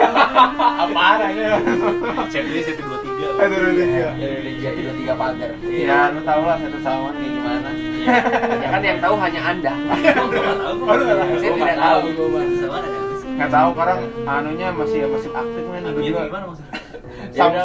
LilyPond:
\new Staff \with { instrumentName = "viola" } { \time 4/4 \tempo 4 = 118 ais8 c'8 d'4 dis'4 f'4 | dis'4 ais'8 gis'8 g'4 f'4 | dis'2. f'4 | dis'2 d'4 dis'4 |
ais4 dis'2 d'4 | g'4 f'2 dis'4 | f'4 g'4 c'4 ais4~ | ais4 a4 ais4 a4 | }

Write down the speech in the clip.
apaan aja set ini set dua tiga Satu, dua, tiga. Tiga, tiga, tiga pagar. ya lu tau lah setu sawan kayak gimana Ya kan yang tahu hanya anda. Oh, lu nggak tahu? Saya Gua tidak tahu. gua mah. Set sama ada apa sih nggak tahu sekarang anunya masih masih aktif kan Anunya gue gimana maksudnya Ya Sam udah.